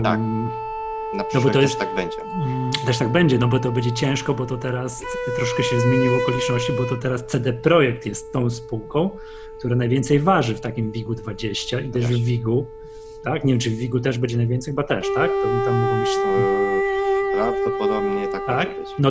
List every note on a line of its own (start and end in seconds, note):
0.00 5.00 A4
5.02 7.00 B4
7.00 15.00 A4
15.01 19.01 G4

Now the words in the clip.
Tak. Na no bo to jest, też tak będzie. Mm, też tak będzie, no bo to będzie ciężko, bo to teraz troszkę się zmieniły okoliczności, bo to teraz CD Projekt jest tą spółką, która najwięcej waży w takim WIG-u 20 i też w WIG-u, tak? Nie wiem, czy w WIG-u też będzie najwięcej, chyba też, tak? To tam mogą być... E, Prawdopodobnie tak, tak? może być. No